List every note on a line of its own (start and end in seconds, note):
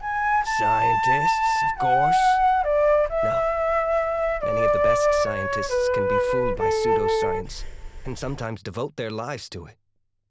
0.00 0.44 G#5
0.45 1.76 A5
1.76 2.63 F#5
2.63 3.07 D5
3.09 4.40 E5
4.40 5.24 D5
5.24 5.68 C#5
5.69 6.56 B4
6.58 7.46 A4